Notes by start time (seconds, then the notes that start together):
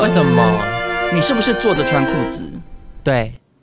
0.00 F3 F4 A4 A5
0.58 A#3 D5 F5
1.19 G5
1.75 C4 E4 C5
2.05 A#4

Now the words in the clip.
为什么？你是不是坐着穿裤子？对。